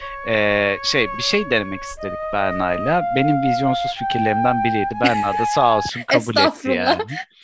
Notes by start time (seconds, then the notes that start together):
0.00 C#5
1.97 D#5
2.96 F5
3.95 G5
4.91 G#5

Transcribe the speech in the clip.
e, şey bir şey denemek istedik Berna'yla. Benim vizyonsuz fikirlerimden biriydi. Berna da sağ olsun kabul etti yani.